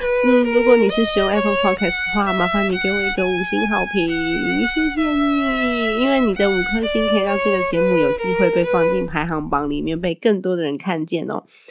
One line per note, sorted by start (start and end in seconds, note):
0.00 0.44 B4
0.44 0.89 A#4
0.89 1.34 D#5
1.34 1.78 C#5
1.78 2.23 F#5
2.26 2.71 E5
2.72 3.17 F#5
3.17 4.08 G#5
4.08 4.96 F#5
4.96 6.33 E5
6.35 6.81 F#5
6.82 7.27 D5
7.27 7.72 C#5
7.72 8.18 B4
8.18 8.63 A#4
8.63 9.08 B4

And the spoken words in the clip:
嗯，如果你是使用 Apple Podcast 的话，麻烦你给我一个五星好评，谢谢你，因为你的五颗星可以让这个节目有机会被放进排行榜里面，被更多的人看见哦。